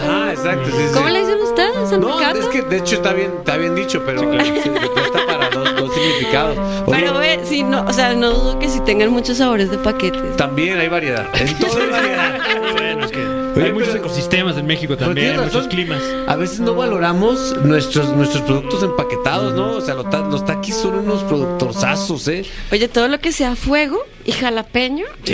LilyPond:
\new Staff \with { instrumentName = "bassoon" } { \time 4/4 \tempo 4 = 87 d'8 c'8 ais8 a8 ais8 g8 c'4 | f4 c'4 d'4 b4 | c'8 b8 a8 g8 f4 g4 | c2 c'4. f'8 |
g'4 c'4 a4 c'4 | f2 f'4 c'4 | f4 c'4 d'4 b4 | c'4 g4 a8 g8 f8 g8 | }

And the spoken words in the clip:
Ajá, ¿no? Exacto. sí, sí. ¿Cómo le dicen ustedes No, es que de hecho está bien, está bien dicho, pero se presta para dos, dos significados. Oye, Pero ve, sí, no, o sea, no dudo que sí tengan muchos sabores de paquetes. también hay variedad. En todo hay variedad. Y bueno, es que Oye, hay muchos pero- ecosistemas en México también, tienes muchos razón. climas. A veces no valoramos nuestros nuestros productos empaquetados, ¿no? O sea, los, ta- los taquis son unos productorzazos, ¿eh? Oye, todo lo que sea fuego y jalapeño Sí.